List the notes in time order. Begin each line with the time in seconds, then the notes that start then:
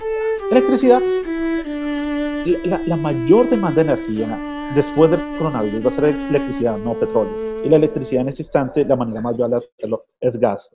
0.00 A4
0.39 G4
0.82 F#4
1.25 E4
1.64 D4
2.48 E4
4.16 D4
5.81 C#4
6.64 A3